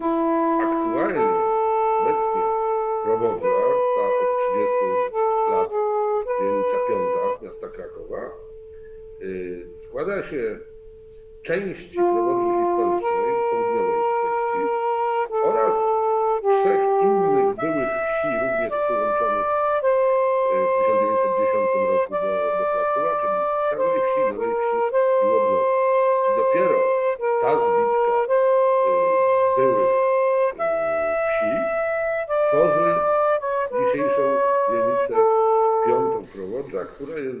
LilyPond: \new Staff \with { instrumentName = "saxophone" } { \time 4/4 \tempo 4 = 53 e'4 a'2 b'4~ | b'8 a'8 gis'8 b'4 a'4.~ | a'2~ a'8 f'4 ais'8~ | ais'4. a'4 g'4 e''8~ |
e''8 d''4 c''2 d''8~ | d''4 c''8 ais'8 c''2 | ais'4 c''2 e''4~ | e''8 d''4 cis''16 b'16 cis''4 a'4 | }